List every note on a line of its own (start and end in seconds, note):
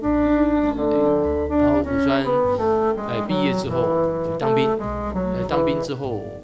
0.00 0.73 D4
0.76 1.48 D3
1.48 1.84 D4
1.84 2.21 C#4
2.23 2.57 B3
2.57 2.94 A3
2.96 3.28 G#3
3.28 3.64 F#3
3.68 4.40 E3
4.40 4.77 A3
4.78 5.13 G#3
5.13 5.48 F#3
5.48 5.85 E3